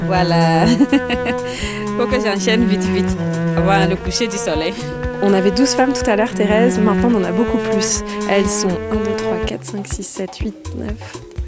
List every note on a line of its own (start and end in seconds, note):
0.00 0.78 E3
0.78 1.56 B3
1.60 2.37 G#3
2.37 3.16 F#3
3.16 3.95 E3
3.98 4.75 A#3
4.75 6.31 B3
6.31 7.10 F#3
7.11 7.90 A3
7.90 8.69 G#3
8.70 9.49 A3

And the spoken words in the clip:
voilà. faut que j'enchaîne vite, vite avant le coucher du soleil. On avait 12 femmes tout à l'heure, Thérèse. Maintenant, on en a beaucoup plus. Elles sont 1, 2, 3, 4, 5, 6, 7, 8, 9,